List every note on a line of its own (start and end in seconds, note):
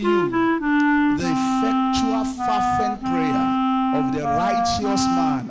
0.01 0.30 F4
0.30 0.59 E4
0.59 1.19 D4
1.20 2.35 C4
2.35 2.96 B3
3.01 4.21 C4
4.21 4.81 A#3
4.81 5.40 C4